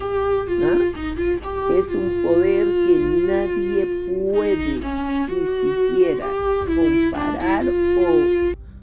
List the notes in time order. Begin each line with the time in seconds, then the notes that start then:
0.00 G4
0.47 F4
0.95 D#4
1.16 F4
1.43 G4
1.88 F4
4.33 D#4
4.82 C#4
5.28 F#4
6.21 G4
6.67 E4
7.14 D4
7.40 E4
7.61 F4